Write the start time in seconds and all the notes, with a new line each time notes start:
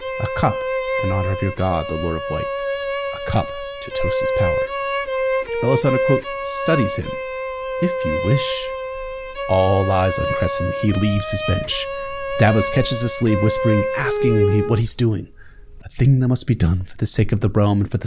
0.00 C5
1.57 C#5
3.90 C5
4.67 C#5
5.05 C5
5.46 A#4
5.82 C5
6.23 C#5
7.03 C5
9.35 C#5
10.88 D#5
11.69 C#5
13.26 C5
14.02 G#4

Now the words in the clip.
A cup in honor of your god, the Lord of White. A cup to toast his power. Melisandre, quote, studies him. If you wish. All eyes on Cressen. He leaves his bench. Davos catches his sleeve, whispering, asking what he's doing. A thing that must be done for the sake of the realm and for the